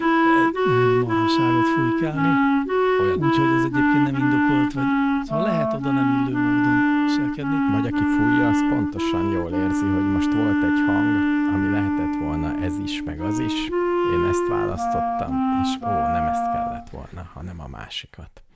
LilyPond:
\new Staff \with { instrumentName = "clarinet" } { \time 4/4 \tempo 4 = 114 e'4 fis'4 e'2 | cis'4 fis'4 e'4 d'8. cis'16 | d'4 cis'4 a4 cis'4 | d'2 cis'4 d'4~ |
d'4 e'4 d'2~ | d'1~ | d'4 dis'4 f'2 | ais4 c'4 ais2 | }